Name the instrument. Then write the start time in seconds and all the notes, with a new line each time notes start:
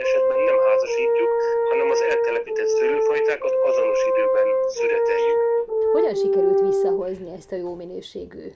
horn
0.00 C5
0.86 A#4
2.46 A4
3.40 C5
4.75 A#4
5.68 A4
6.12 G4